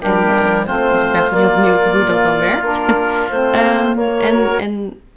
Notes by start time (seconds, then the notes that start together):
0.00 G3 D4 G4 A#4
0.63 A3 C4 F4 C5
1.31 A#3 D5
1.97 A#2
2.61 A#3 D4 A#4
3.29 A3 C4 C5
3.95 A#3 C#5
4.31 F#4 A#4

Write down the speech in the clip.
En, Ja. eh, dus ik ben gewoon heel benieuwd hoe dat dan werkt. Ehm, en, en